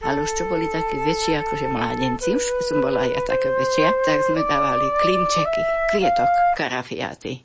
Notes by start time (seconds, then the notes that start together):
0.00 A4
2.21 B4
3.28 C5
4.35 D5
5.44 E5
6.00 F5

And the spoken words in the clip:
Ale už čo boli také väčšie, akože mládenci, už keď som bola ja také väčšia, tak sme dávali klinčeky, kvietok, karafiáty.